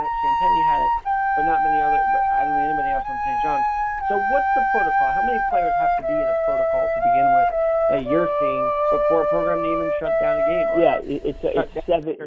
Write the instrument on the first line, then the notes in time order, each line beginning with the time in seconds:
flute
0.00 A#5
1.04 G5
3.01 G#5
4.00 G5
5.50 F5
6.01 E5
7.00 F5
7.50 E5
8.04 D5
10.01 E5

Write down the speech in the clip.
that Champagnie had it, but not many other. But I don't think anybody else on St. John's. So what's the protocol? How many players have to be in a protocol to begin with that you're seeing before a program to even shut down a game? Yeah, it's a, it's seven.